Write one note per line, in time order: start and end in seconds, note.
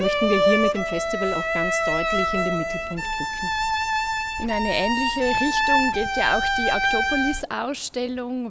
0.00 0.74 D5
0.75 2.96 E5
2.96 4.44 A5
4.48 5.21 A#5
5.21 5.93 A5
5.93 7.41 G5